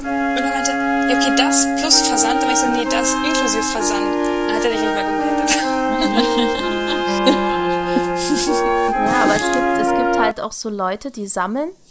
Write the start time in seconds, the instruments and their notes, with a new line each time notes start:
0.00 clarinet C#4, bassoon C#4, oboe G#4, flute F5
1.88 clarinet D#4, oboe A#4, flute G5
2.83 bassoon C4, oboe C5, flute G#5
3.76 bassoon D4, clarinet F4, oboe A#4
4.67 bassoon D#4, clarinet D#4, flute G5
5.17 bassoon D4
5.62 bassoon C4, oboe C5
6.13 bassoon A#3
6.57 bassoon G#3, clarinet F4, flute G#5
7.05 bassoon G3
7.54 bassoon F3
8.45 bassoon A#3, oboe C#5, flute G5
8.91 bassoon C4, clarinet D#4, oboe G#4
9.37 bassoon C#4, clarinet F4, flute F5
9.85 oboe A#4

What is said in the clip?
Und er meinte, ja, okay, das plus Versand. Dann war ich so, nee, das inklusive Versand. Und dann hat er sich nicht mehr gemeldet. das ist ein Arsch. ja, aber es gibt, es gibt halt auch so Leute, die sammeln